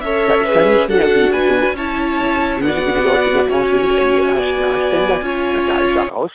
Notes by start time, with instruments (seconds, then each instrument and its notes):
0.00 cello C#4, viola A4, violin C#5 E5
0.44 viola G#4, violin B4
0.87 cello D4, viola F#4, violin A4 F#5
1.32 violin B4 G#5
1.72 cello C#4, viola E4, violin C#5 A5
2.60 cello B3, viola F#4, violin D5 F#5
3.48 cello C#4, violin C#5 G#5
4.36 cello B3, violin D5
5.21 cello C#4, viola F4, violin C#5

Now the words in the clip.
da ist er nicht mehr wie und so böse wie die Leute in der Branche sind. MDR Schnarchsender, na da ist er raus.